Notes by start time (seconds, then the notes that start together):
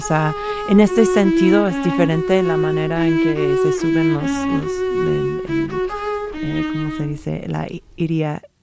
0.00 G#4
0.86 F#4
1.22 E4
1.67 C#4
2.10 F#4
2.96 E4
3.35 F#4
3.80 E4
4.19 C#4
4.62 F#4
5.48 E4
5.69 F#4
5.88 G#4
6.33 D#4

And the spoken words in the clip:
sea, en este sentido es diferente la manera en que se suben los, los del, el, eh, ¿cómo se dice? La iria-